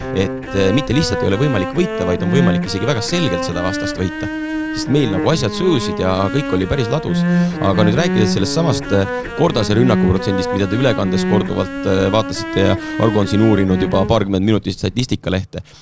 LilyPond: \new Staff \with { instrumentName = "cello" } { \time 4/4 \tempo 4 = 136 c4 c'4 b4 c'4 | a4 f4 ais4 c'4 | d'4 dis'2 dis4 | gis2 cis'4 ais4 |
f4 dis8 f8 fis4 cis4 | cis'8 b8 ais8 gis8 fis4 b4 | cis'4 fis4 cis'2 | e'4 dis'4 cis'4 fis8 gis8 | }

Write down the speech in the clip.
et eh, mitte lihtsalt ei ole võimalik võita, vaid on võimalik isegi väga selgelt seda vastast võita sest meil nagu asjad sujusid ja kõik oli päris ladus. aga nüüd rääkides sellest samast äh, Kordase rünnakuprotsendist, mida te ülekandes korduvalt äh, vaatasite ja Argo on siin uurinud juba paarkümmend minutit statistikalehte,